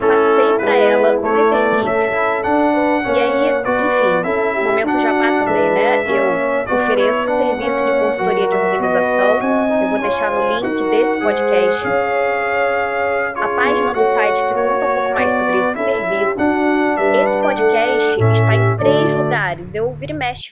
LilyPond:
<<
  \new Staff \with { instrumentName = "trumpet" } { \time 4/4 \tempo 4 = 99 a'4 b'4 cis''8 d''8 e''4 | fis''2 d''4 e''4 | fis''4 e''2 d''8 cis''8 | fis''2 e''8 dis''4 gis''8~ |
gis''4. fis''2 f''8~ | f''2 cis''4 fis''4 | cis''4 d''4 e''4 fis''4 | e''8 fis''16 g''16 fis''4 e''4 d''4 | }
  \new Staff \with { instrumentName = "horn" } { \time 4/4 e'2. a'4~ | a'8 b'8 cis''4 b'4 a'8 g'8 | fis'4 b'4 cis''4 b'4~ | b'8 cis''4 ais'4 b'4 dis''8~ |
dis''8 cis''8 c''8 ais'4 c''4 cis''8~ | cis''2 gis'4 cis''4~ | cis''4. b'8 a'8 g'8 fis'4 | b'4 a'4. g'8 fis'4 | }
  \new Staff \with { instrumentName = "trombone" } { \time 4/4 cis'4 b4 a4. e'8 | d'4 cis'4 fis'4 e'4 | d'2 cis'4 fis'8 e'8 | d'8 cis'4 fis'2~ fis'8 |
dis'8 f'4 fis'4 gis'4.~ | gis'2 f'4 fis'4~ | fis'2 e'4 d'4~ | d'2 cis'4 a4 | }
  \new Staff \with { instrumentName = "tuba" } { \time 4/4 a4 gis4 a8 b8 cis'4 | d'4 ais4 b4 cis'4 | d'4 gis4 ais4 b4~ | b8 ais4 fis4 b4 c'8~ |
c'8 cis'4 dis'4 gis4 cis'8~ | cis'2~ cis'8 b8 a4 | ais4 b4 cis'4 d'4 | g4 a4 a,4 d4 | }
>>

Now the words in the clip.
passei para ela um exercício. E aí, enfim, momento jabá também, né? Eu ofereço serviço de consultoria de organização. Eu vou deixar no link desse podcast a página do site que conta um pouco mais sobre esse serviço. Esse podcast está em três lugares. Eu vira e mexe